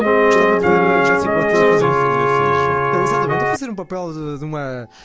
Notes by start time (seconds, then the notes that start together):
0.00 G#3 C4 G#4 D#5
0.32 F#3
0.62 F3 C#4 F5
0.90 F#3
1.20 G#3 D#5
1.51 C4
1.79 C#3 F4 C#5
3.28 F#4 D#5